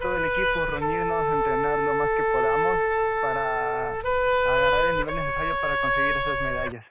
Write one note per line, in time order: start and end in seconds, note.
0.00 0.80 B4
0.80 4.03 A4
4.03 5.05 B4
5.07 6.69 C#5